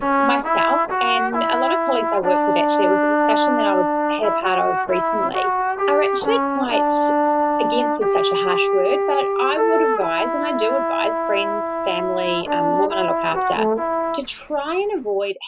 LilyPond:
\new Staff \with { instrumentName = "trombone" } { \time 4/4 \tempo 4 = 135 cis'4 e'4 fis'4 e'4~ | e'4 d'2.~ | d'4. e'8 fis'4 e'4 | fis'4 g'4 cis'4 d'4~ |
d'2 g'2~ | g'4. a'4 e'4.~ | e'1 | d'4 e'4 fis'8 a8 e'4 | }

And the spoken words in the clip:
myself and a lot of colleagues I work with actually, it was a discussion that I was had a part of recently, are actually quite against is such a harsh word, but I would advise, and I do advise friends, family, um, women I look after, to try and avoid